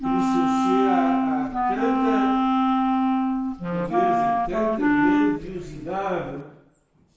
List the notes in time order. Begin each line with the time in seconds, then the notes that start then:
0.00 C4
1.51 B3
1.75 C4
3.59 F3
3.89 A#3
4.50 A3
4.78 D4